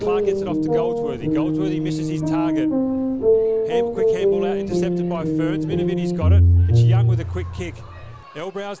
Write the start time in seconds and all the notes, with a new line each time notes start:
0.00 G#3
0.22 G3
0.46 D#3
0.67 A#3
1.22 D#3
2.22 D#4
2.70 C4
3.21 A3
3.70 A#3
3.96 A3
4.19 G3
4.70 F3
5.19 D#3
5.71 F3
6.20 F2
6.69 A#2